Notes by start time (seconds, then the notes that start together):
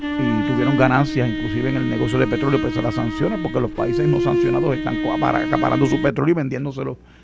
0.00 D4
0.92 D#4
3.77 F4
4.70 D#4